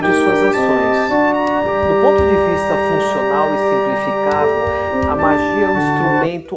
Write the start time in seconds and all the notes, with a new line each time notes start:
0.00 D#4 G4 A#4 G5
0.27 D4
0.53 C4 D#5 A5
1.09 D4 F#4 D5
1.33 A#5
1.64 G3 G4
4.38 A3
4.60 A#3
4.92 C4
5.17 D4 A5
5.73 D3 F#4
6.02 C5